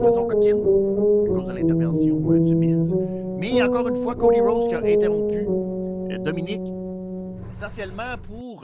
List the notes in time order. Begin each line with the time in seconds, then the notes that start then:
0.00 A#3
0.30 G#3
0.64 G3
0.96 G#3
1.28 F#3
1.59 E3
1.90 D#3
2.25 E3
2.89 F#3
3.50 B3
4.20 A#3
4.81 G#3
5.46 F#3